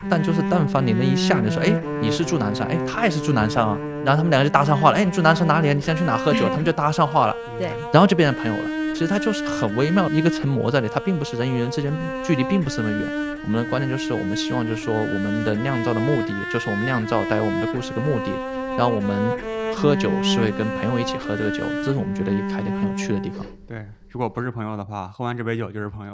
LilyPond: \new Staff \with { instrumentName = "cello" } { \time 4/4 \tempo 4 = 82 g4 fis4 e8 d8 c4 | d2 g2 | c'4 ais2~ ais16 dis'8.~ | dis'16 d'4 dis'4 ais4.~ ais16~ |
ais16 c'4 d'4 dis'4.~ dis'16~ | dis'16 d'4 e'4 f'4 e'8.~ | e'16 c'4.~ c'16 b8 a8 g4 | c'4 d'4 g2 | }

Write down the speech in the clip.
但就是但凡你那一下，你说，哎，你是住南山，哎，他也是住南山啊，然后他们两个就搭上话了，哎，你住南山哪里啊？你现在去哪 喝酒？他们就搭上话了，嗯对，然后就变成朋友了。其实它就是很微妙一个层膜在里，它并不是人与人之间距离并不是那么远。我们的观点就是，我们希望就是说，我们的酿造的目的就是我们酿造带有我们的故事跟目的，然后我们喝酒是会跟朋友一起喝这个酒，这是我们觉得一个开店很有趣的地方。对，如果不是朋友的话，喝完这杯酒就是朋友。